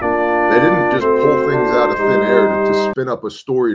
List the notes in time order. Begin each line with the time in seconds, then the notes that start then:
0.00 A#3 D4 F4 D5
0.99 A3 C4 F#4 C5
1.49 D4
1.97 G3 D#4 G4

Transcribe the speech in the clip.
They didn't just pull things out of thin air to, to spin up a story